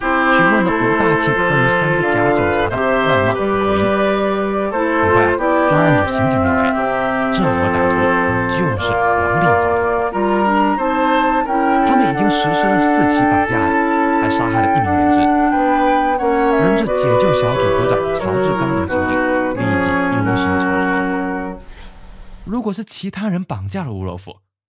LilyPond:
<<
  \new Staff \with { instrumentName = "flute" } { \time 4/4 \tempo 4 = 89 c''2. f''4 | e''4 d''2 c''4 | d''4 e''2 c''4~ | c''4 d''2 ais''4 |
a''4 g''4 fis''4. g''8 | a''4. g''8 fis''4 g''4 | fis''8 e''8 d''4 cis''8 d''16 e''16 cis''4 | b'4 cis''4 ais'2 | }
  \new Staff \with { instrumentName = "oboe" } { \time 4/4 g'4 a'2~ a'8 b'8 | c''4 b'2 a'4 | g'4. f'8 g'4 a'4~ | a'4 f'2 ais'4 |
c''4 ais'8 a'2~ a'8~ | a'2. b'4 | cis''4 b'2 ais'4 | fis'4 gis'4 fis'2 | }
  \new Staff \with { instrumentName = "clarinet" } { \time 4/4 e'2 f'2 | g'2. e'8 f'8 | e'8 d'8 c'2.~ | c'4 ais2 f'8 d'8 |
dis'4 e'4 d'2 | e'2 d'2 | cis'4 fis'4 g'4 fis'8 e'8 | dis'4 cis'2. | }
  \new Staff \with { instrumentName = "bassoon" } { \time 4/4 c'4 a4 f4 d4 | c4 g2 a4 | b4 c'4 c4 f4~ | f4 ais,4 ais4 g4 |
c'4 cis'4 d'2 | cis'2 d'4 b4 | ais4 b4 e4 fis4 | b,4 f4 fis2 | }
>>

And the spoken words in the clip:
询问了吴大庆关于三个假警察的外貌和口音。很快啊，专案组刑警认为。这伙歹徒就是王丽华团伙，他们已经实施了四起绑架案，还杀害了一名人质。人质解救小组组长曹志刚等刑警立即忧心忡忡。如果是其他人绑架了吴若甫，